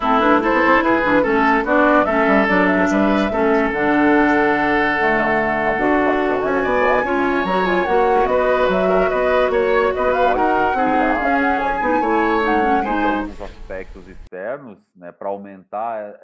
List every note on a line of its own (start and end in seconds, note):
0.00 0.52 A3
0.00 0.20 C4
0.00 0.40 E4
0.00 0.20 A4
0.20 0.40 D4
0.20 0.41 B4
0.40 1.02 E4
0.40 0.83 A4
0.40 0.82 C5
0.52 0.63 B3
0.65 0.75 C4
0.76 0.81 D4
0.76 1.01 E4
0.76 1.24 B4
0.83 1.22 G#4
1.03 1.25 E3
1.03 1.22 D4
1.22 1.64 A3
1.22 1.64 C#4
1.22 1.64 A4
1.22 1.65 A4
1.64 2.05 B3
1.64 2.06 D4
1.64 2.05 F#4
1.64 2.04 D5
2.04 2.26 A3
2.04 2.48 C#4
2.04 2.88 A4
2.04 2.46 E5
2.27 2.48 G3
2.47 2.89 F#3
2.47 3.31 D4
2.47 2.66 D5
2.66 3.69 E5
2.90 3.31 G3
2.90 3.32 B4
3.31 3.71 A3
3.31 3.73 C#4
3.31 6.63 A4
3.71 5.77 D3
3.71 4.99 D4
3.71 6.41 F#5
4.99 5.79 A3
5.77 6.39 D4
5.77 7.03 F#4
6.41 6.64 C#4
6.41 7.45 G#5
6.63 7.03 B3
6.63 7.04 D5
7.03 7.44 C#4
7.03 7.45 F4
7.03 8.29 C#5
7.44 7.86 F#3
7.44 7.65 F#4
7.44 7.65 A#5
7.65 7.86 F4
7.65 7.85 G#5
7.85 8.26 A#3
7.85 10.76 F#4
7.85 8.26 F#5
8.26 8.67 B3
8.26 8.88 B4
8.26 8.67 D#5
8.68 9.09 F#3
8.68 9.09 E5
8.88 9.09 A#4
9.09 9.49 B3
9.09 9.51 B4
9.09 9.50 D#5
9.49 9.91 A#3
9.49 9.93 C#5
9.94 10.35 B3
9.94 10.36 B4
9.94 10.12 D#5
10.12 10.33 F5
10.33 10.73 D#4
10.33 10.76 A#4
10.33 11.16 F#5
10.73 11.15 C4
10.73 11.18 D#4
10.73 12.00 G#4
11.18 11.80 C#4
11.18 11.39 F5
11.40 11.58 F#5
11.58 12.41 G#5
11.80 12.00 B3
11.80 12.01 D#4
12.00 12.82 A3
12.00 12.41 E4
12.00 12.83 C#5
12.41 12.61 D#4
12.41 12.84 F#5
12.61 12.82 C#4
12.82 13.24 G#3
12.82 13.27 D#4
12.82 13.25 C5
12.82 13.26 G#5